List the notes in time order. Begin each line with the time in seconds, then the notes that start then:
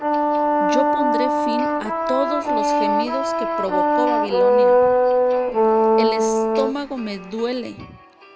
0.00 D4
1.85 E4
2.45 D4
3.06 E4
3.67 D4
4.30 B3
5.52 A3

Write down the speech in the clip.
yo pondré fin a todos los gemidos que provocó Babilonia. El estómago me duele